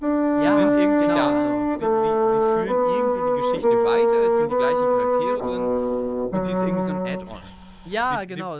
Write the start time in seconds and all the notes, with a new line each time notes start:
0.00 D4
1.80 A3
2.66 B3
3.61 A#3
4.48 B3
5.39 B2
6.31 F#3